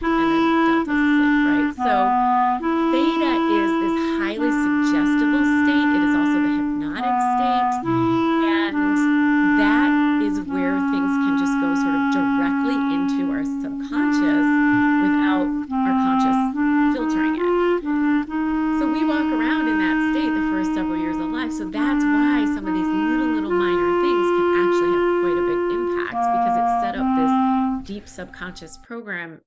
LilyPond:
\new Staff \with { instrumentName = "clarinet" } { \time 4/4 \tempo 4 = 69 e'4 d'4 b4 e'4~ | e'4 d'2. | b4 e'4 d'2 | cis'1 |
d'2 c'4 d'8 dis'8 | f'8 d'8 dis'2.~ | dis'4 d'4 dis'4 f'4~ | f'2 ais4 c'4 | }